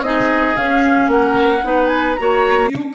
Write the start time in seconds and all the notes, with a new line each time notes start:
0.00 C4 D#4 G#4 D#5
0.56 C#4 F5
1.07 A#3 A#4 F#5
1.62 B3 D#4 B4
1.87 G#5
2.15 A#3 F#4 C#5 A#5